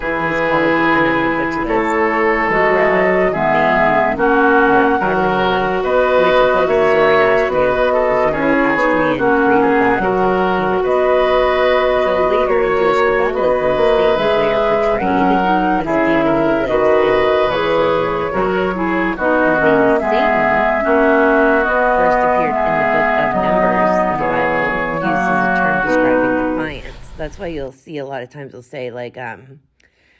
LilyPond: <<
  \new Staff \with { instrumentName = "flute" } { \time 4/4 \tempo 4 = 72 b'2 cis''4 dis''4 | e''4 fis''2 dis''4 | e''4 dis''4 cis''4 fis''4~ | fis''4 dis''2 cis''4 |
dis''4 e''4 fis''4 e''4 | dis''4 cis''2 dis''4 | e''2 dis''4 e''4 | dis''4 cis''2 b'4 | }
  \new Staff \with { instrumentName = "oboe" } { \time 4/4 gis'2 a'2 | gis'4 fis'4 ais'4 b'4 | cis''4 b'8 a'8 gis'4 fis'8 gis'8 | ais'4 b'2 cis''4 |
b'2 ais'4 gis'8 ais'8 | b'2 ais'8 gis'8 fis'4 | gis'4 fis'2 gis'4 | dis'4 gis'4 fis'2 | }
  \new Staff \with { instrumentName = "clarinet" } { \time 4/4 e'2. fis'4 | b4 cis'4 fis'2~ | fis'2 e'8 dis'8 cis'4 | fis'1~ |
fis'4 gis'4 cis'8 dis'8 e'4 | fis'4 gis'4 fis'8 e'8 dis'8 cis'8 | b4 cis'4 b2~ | b2 ais4 dis'4 | }
  \new Staff \with { instrumentName = "bassoon" } { \time 4/4 e2 a4 gis8 fis8 | gis4 ais4 fis4 b4 | ais4 b4 cis'8 b8 ais4 | fis4 b2 ais4 |
b8 ais8 gis4 fis4 cis4 | dis4 e4 fis4 b8 ais8 | gis4 ais4 b4 gis4 | fis4 e4 fis4 b,4 | }
>>